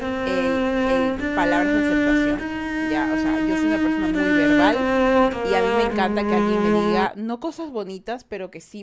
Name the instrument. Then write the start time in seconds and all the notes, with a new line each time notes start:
cello
0.00 C4
1.20 D4
2.39 D#4
4.14 D4
4.73 C4
5.32 A#3
5.90 G#3